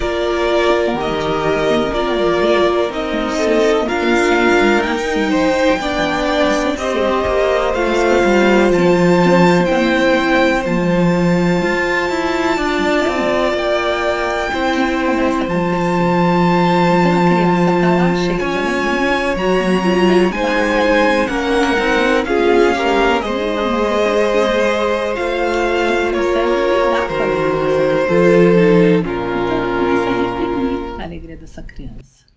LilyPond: <<
  \new Staff \with { instrumentName = "violin" } { \time 4/4 \tempo 4 = 62 d''4 dis''4 d''4 dis''4 | f''4 g''2 dis''4 | f''4 a''4 g''4 a''4~ | a''2 g''2 |
a''2. gis''4 | ais''4 gis''4 fis''4 f''4 | dis''2 f''4 cis''4 | c''2 ais'2 | }
  \new Staff \with { instrumentName = "violin" } { \time 4/4 ais'2.~ ais'8 a'8 | ais'4. c''8 d''4 c''4~ | c''1~ | c''4 d''2 c''4~ |
c''2. cis''4~ | cis''4 c''4 ais'4 gis'8 ais'8 | c''2. ais'4~ | ais'4 a'4 f'2 | }
  \new Staff \with { instrumentName = "viola" } { \time 4/4 f'4 g'4 f'4 dis'4 | f'4 dis'4 d'4 g'4 | f'2 e'4 f'4~ | f'2. e'4 |
f'1 | fis'8 f'8 dis'4 cis'8 dis'8 f'8 g'8 | gis'2 f'2 | fis'4 f'8 dis'8 cis'2 | }
  \new Staff \with { instrumentName = "cello" } { \time 4/4 ais4 dis4 ais4 c'4 | d'4 dis'4 b4 c'8 ais8 | a8 g8 f4 c'4 f4 | f'8 e'8 d'8 c'8 ais4 c'4 |
f2. cis'4 | fis4 gis4 ais8 c'8 cis'4 | gis2 a4 ais4 | dis4 f4 ais,2 | }
>>